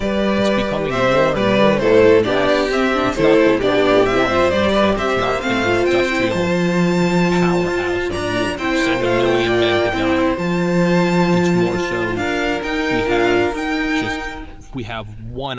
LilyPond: <<
  \new Staff \with { instrumentName = "violin" } { \time 4/4 \tempo 4 = 133 d''2 e''4 d''4 | c''4 d''4 e''4 c''4 | d''4 e''4 d''4 e''4 | f''4 g''4 a''2~ |
a''2 ais''4 g''4 | f''8 g''2~ g''8 a''4~ | a''2. f''4 | g''4 f''4 g''2 | }
  \new Staff \with { instrumentName = "violin" } { \time 4/4 b'2 c''4 b'4 | a'4 g'2 a'4 | g'4. c''4 b'8 c''4~ | c''1~ |
c''2 d''4 c''4~ | c''4 d''4 c''2~ | c''2. ais'4~ | ais'1 | }
  \new Staff \with { instrumentName = "viola" } { \time 4/4 g'1 | e'4 d'4 c'8 d'8 e'4 | d'4 e'8 f'8 g'2 | c'8 f'4 e'8 f'2~ |
f'2. e'4 | f'2 e'4 f'4~ | f'1 | dis'4 f'4 dis'2 | }
  \new Staff \with { instrumentName = "cello" } { \time 4/4 g2 c'4 g4 | a4 b4 c'4 a4 | b4 c'4 g4 c'8 ais8 | a4 c'4 f2~ |
f4 f'4 d'4 c'8 ais8 | a4 ais4 c'4 f4~ | f2 f'4 d'4 | dis'4 d'4 dis'2 | }
>>